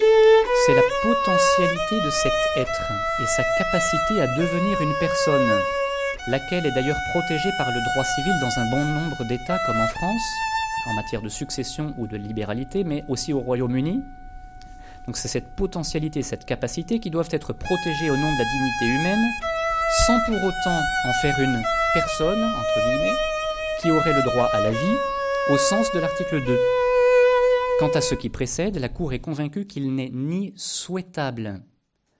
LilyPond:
\new Staff \with { instrumentName = "violin" } { \time 4/4 \tempo 4 = 68 a'8 b'8 cis''4 dis''4 e''4~ | e''4 cis''2 fis''4~ | fis''2~ fis''8. e''8 a''8.~ | a''8. fis''2.~ fis''16~ |
fis''1 | gis''2 e''4 fis''4~ | fis''8 e''8 dis''2 e''8 dis''8 | cis''2 b'2 | }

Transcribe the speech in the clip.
C'est la potentialité de cet être et sa capacité à devenir une personne, laquelle est d'ailleurs protégée par le droit civil dans un bon nombre d'États comme en France, en matière de succession ou de libéralité, mais aussi au Royaume-Uni, donc c'est cette potentialité, cette capacité qui doivent être protégées au nom de la dignité humaine, sans pour autant en faire une personne, entre guillemets, qui aurait le droit à la vie, au sens de l'article 2. Quant à ce qui précède, la Cour est convaincue qu'il n'est ni souhaitable,